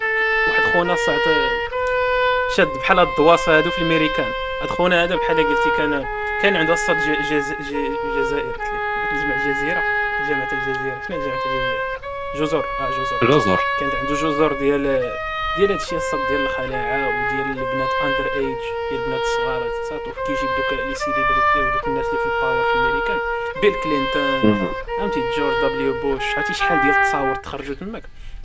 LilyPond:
\new Staff \with { instrumentName = "oboe" } { \time 4/4 \tempo 4 = 70 a'4 ais'4 b'4 c''4~ | c''2 ais'4 gis'4~ | gis'4 ais'4 gis'2~ | gis'4 c''4 cis''2~ |
cis''4. dis''4 c''4 gis'8~ | gis'8 c''4 ais'2 c''8~ | c''8 d''4 ais'2 c''8~ | c''4 ais'4. gis'8 g'4 | }